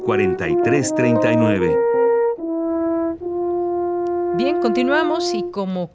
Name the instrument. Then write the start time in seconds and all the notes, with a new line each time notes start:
horn
0.00 F#4
0.43 F4
0.80 D#4
1.57 A#4
2.38 E4
3.20 F4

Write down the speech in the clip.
43 39. Bien, continuamos y como